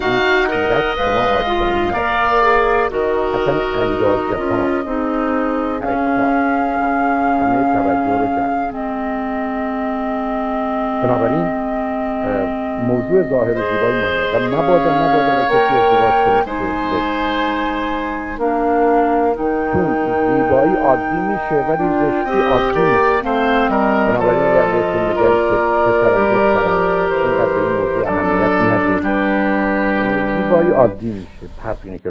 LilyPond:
<<
  \new Staff \with { instrumentName = "flute" } { \time 4/4 \tempo 4 = 62 fis''4 f''2 dis''4~ | dis''2 f''2~ | f''4 dis''2.~ | dis''2. f''4 |
g''4 gis''2 f''4 | g''1 | f''8 dis''8 d''8 dis''8 d''2 | c''4 d''4 b'2 | }
  \new Staff \with { instrumentName = "oboe" } { \time 4/4 f''8 dis''4. d''4 ais'4~ | ais'4 gis'2.~ | gis'1~ | gis'2 c''4 cis''4~ |
cis''4 c''2 ais'4~ | ais'2. dis''8 d''8 | c''8 ais'8 a'4 ais'2~ | ais'4 a'4 g'2 | }
  \new Staff \with { instrumentName = "clarinet" } { \time 4/4 fis'8 ais'8 b'8 f'8 ais'8 gis'8 fis'4~ | fis'8 f'8 dis'4 cis'2~ | cis'4 c'2.~ | c'2 gis'2 |
ais'4 dis'2 d'4 | dis'2~ dis'8 f'8 g'4 | c'4 f'2 g'4~ | g'4 d'2. | }
  \new Staff \with { instrumentName = "bassoon" } { \time 4/4 dis'4 gis4 ais4 dis4 | dis'8 cis'8 c'4 cis'4 cis4~ | cis4 gis2.~ | gis2. cis'4 |
ais4 gis2 ais4 | dis2 dis'8 d'8 c'8 ais8 | a8 g8 f4 ais4 g8 f8 | e4 fis4 g2 | }
>>